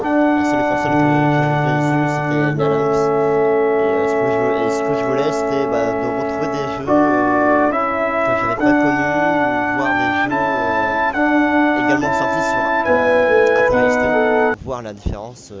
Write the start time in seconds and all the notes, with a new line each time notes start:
0.00 D4 A4 F#5
0.87 D3
2.55 A3 C#4 E5
6.86 D4 F#4 D5
7.69 C#4 E4 E5
8.59 D4 F#5
9.84 G5
10.29 C#4 E4 A5
11.13 D4 F#5
12.00 C#4 E4 A5
12.84 B3 B4 G#5
13.27 A3
13.71 B3 D#4 F#5
14.12 A4